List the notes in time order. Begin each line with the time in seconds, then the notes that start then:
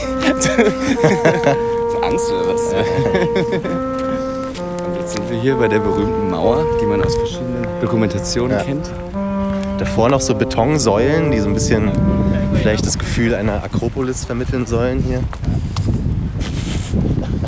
0.00 C4
0.94 A#3
3.61 C4
4.55 F3
5.47 A3
6.40 A#3
7.29 F3
9.12 G3
10.01 C3
10.92 D3
11.82 G3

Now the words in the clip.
Hast du Angst oder was? Und jetzt sind wir hier bei der berühmten Mauer, die man aus verschiedenen Dokumentationen Ja. kennt. Davor noch so Betonsäulen, die so ein bisschen vielleicht das Gefühl einer Akropolis vermitteln sollen hier.